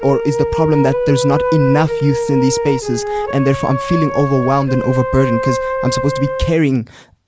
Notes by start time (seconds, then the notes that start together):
0.00 A#4
0.91 B4
1.87 A#4
2.81 G#4
3.26 C#5
4.67 C5